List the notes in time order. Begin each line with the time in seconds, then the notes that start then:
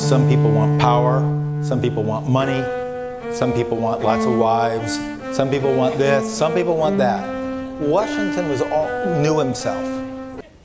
0.00 D3
2.43 B3
3.21 A#3
4.02 A3
4.79 D4
5.19 C4
5.61 A#3
6.01 A3
6.39 A#3
6.83 G3
7.18 C4
8.01 D4
8.82 B3
9.59 C4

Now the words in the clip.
Some people want power, some people want money, some people want lots of wives, some people want this, some people want that. Washington was all, knew himself.